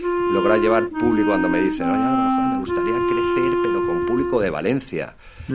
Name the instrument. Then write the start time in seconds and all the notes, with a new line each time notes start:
clarinet
0.00 F4
0.91 D#4
1.76 C4
2.66 F4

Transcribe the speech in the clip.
lograr llevar público cuando me dicen, oye Álvaro, joder, me gustaría crecer, pero con público de Valencia.